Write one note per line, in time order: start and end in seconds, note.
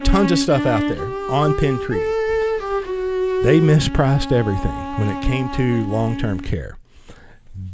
0.00 0.46 C#4
0.49 0.96 D4
0.96 1.90 G4
1.90 2.60 A4
2.60 2.83 G4
2.84 3.76 F#4
3.76 6.47 C#4